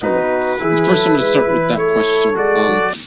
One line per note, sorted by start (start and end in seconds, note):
0.01 0.60 B3
0.01 0.58 D#4
0.01 0.60 F#4
0.01 1.77 B4
0.58 0.89 E3
0.58 2.34 E4
0.58 0.90 G#4
0.89 1.18 F#3
0.89 1.17 A4
1.17 1.47 G#3
1.17 1.76 B4
1.47 1.74 E3
1.74 2.33 A3
1.74 2.94 A4
1.74 2.36 C#5
2.34 2.65 G#3
2.34 2.93 F#4
2.34 2.94 D5
2.67 2.94 F#3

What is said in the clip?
try to first i'm to start with that question. Um